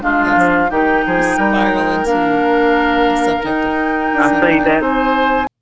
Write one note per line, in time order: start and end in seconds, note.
0.00 0.36 G#3
0.00 0.68 D4
0.00 0.70 F4
0.00 0.70 F5
0.36 0.70 F3
0.69 1.04 D#3
0.69 2.06 D#4
0.69 1.04 G4
0.69 2.06 G5
1.06 1.37 F3
1.06 1.37 G#4
1.37 1.72 G3
1.37 4.77 A#4
1.73 2.04 G#3
2.04 3.40 A#3
2.04 3.42 D4
2.04 3.42 F5
3.42 5.46 D#4
3.42 4.11 D#4
3.42 4.79 G5
4.12 4.80 D4
4.80 5.47 C4
4.80 5.47 C5
4.80 5.47 G#5